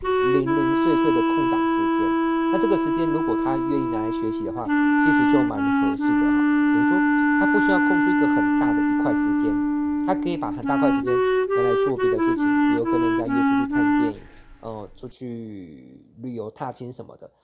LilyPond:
\new Staff \with { instrumentName = "clarinet" } { \time 4/4 \tempo 4 = 136 fis'4 e'2.~ | e'1~ | e'2~ e'8 d'4.~ | d'8 cis'4 d'2~ d'8~ |
d'1~ | d'1 | cis'4 fis'4 g'4 fis'8 e'8 | d'4 e'4 cis'4 d'4 | }